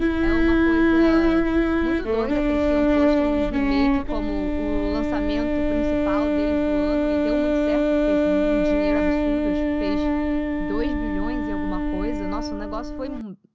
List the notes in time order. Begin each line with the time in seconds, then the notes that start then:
0.00 E4
2.04 A3
2.28 D4
3.52 C#4
4.08 D4